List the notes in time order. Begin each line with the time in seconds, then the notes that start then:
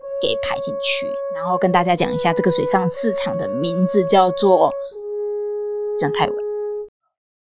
0.00 C#5
1.97 B4
2.94 C#5
4.91 G#4